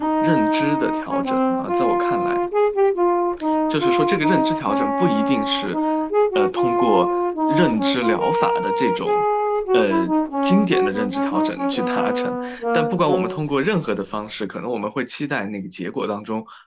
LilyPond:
\new Staff \with { instrumentName = "saxophone" } { \time 4/4 \tempo 4 = 143 dis'2~ dis'8 cis'8 c'4 | f'2 gis'8 g'8 f'4 | dis'4 f'4 dis'4 cis'4~ | cis'4. dis'4 gis'8 fis'8 f'8~ |
f'4. dis'4 cis'8 f'8 ais'8~ | ais'4. gis'4. fis'8 e'8 | dis'8 cis'4 fis'8 b8 cis'8 dis'8 cis'8 | b2 ais4 fis4 | }